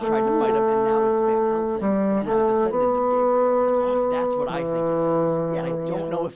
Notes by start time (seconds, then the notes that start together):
0.00 A3
1.80 G3
2.25 A3
2.70 B3
4.48 E3